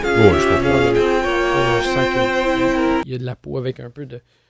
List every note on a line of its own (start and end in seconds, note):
0.00 0.95 C#4
0.00 2.44 F4
0.00 0.30 G#4
0.00 0.32 F5
0.31 0.62 G4
0.31 0.62 E5
0.63 1.22 G#4
0.63 0.93 F5
0.94 1.24 C4
0.94 3.03 G5
1.22 1.84 A#3
1.22 1.83 C#5
1.83 3.03 C4
1.83 2.74 C5
2.44 3.03 E4
2.74 3.03 A#4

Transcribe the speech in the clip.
Ouais, je comprends. moi, là, mais, je sens que tu sais, il y a de la peau avec un peu de,